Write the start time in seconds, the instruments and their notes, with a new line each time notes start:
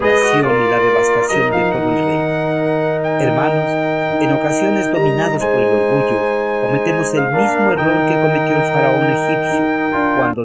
0.00 tuba G#3, trombone G#4, horn B4, trumpet D#5
0.22 trombone F#4
0.42 tuba A#3, trombone F4, horn A#4, trumpet D5
1.28 tuba F#3, trombone D#4, trumpet D#5
1.52 tuba F3, trumpet F5
1.71 tuba D#3, trumpet F#5
3.03 trumpet G5
4.10 tuba D#4
4.94 tuba G3, trumpet A#5
5.39 tuba G#3, horn C5, trumpet G#5
7.15 trumpet F5
7.33 tuba A#3, trombone D4, horn A#4
7.76 tuba D#3, trombone D#4, trumpet G5
9.49 tuba D#4
9.92 tuba D4, trombone F4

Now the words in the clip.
nación y la devastación de todo el reino. Hermanos, en ocasiones dominados por el orgullo, cometemos el mismo error que cometió el faraón egipcio, cuando